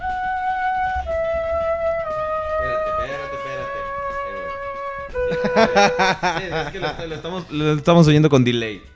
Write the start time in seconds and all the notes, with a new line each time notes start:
0.00 F#5
1.05 E5
2.04 D#5
3.06 C#5
5.13 B4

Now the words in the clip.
Espérate, espérate, espérate. Ahí voy. Es que lo, estamos, oyendo con delay.